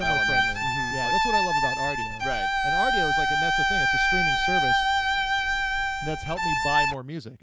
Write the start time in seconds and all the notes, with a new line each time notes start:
0.00 G5
0.54 A5
2.19 G5
6.36 A5